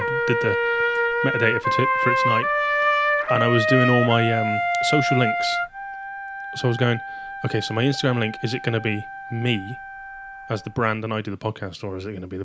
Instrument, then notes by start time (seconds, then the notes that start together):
trumpet
0.00 A#4
1.64 C5
2.41 D5
3.27 D#5
4.09 F5
5.68 G5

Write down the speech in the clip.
I did the metadata for t- for it tonight, and I was doing all my um, social links. So I was going, okay, so my Instagram link is it going to be me as the brand and I do the podcast, or is it going to be the